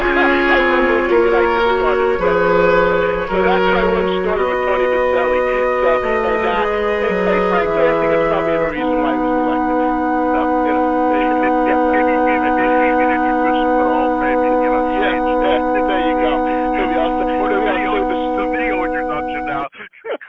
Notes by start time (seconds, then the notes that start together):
0.00 C#4 F4 G#4 C#5
0.56 C4
1.09 A#3 A#4
1.65 F#4
2.18 F3 G#4 B4
3.27 F#3 F#4 A#4
4.35 B3 B4 D#5
6.02 A3
6.52 G#3 G#4
7.08 F#3
7.63 E3 E5
8.73 B3 D#4 F#5